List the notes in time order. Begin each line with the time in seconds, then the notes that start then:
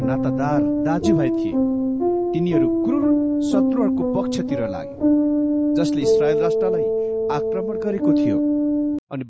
0.00 C4
0.48 D4
1.03 E4
1.52 C4
2.00 F4
2.50 E4
3.01 D4
3.50 C4
3.99 B3
4.48 C#4
5.00 D4
6.01 A3
7.99 D4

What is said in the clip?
नातादार दाजुभाइ थिए। तिनीहरू क्रूर शत्रुहरूको पक्षतिर लागे जसले इसरायल राष्ट्रलाई आक्रमण गरेको थियो अनि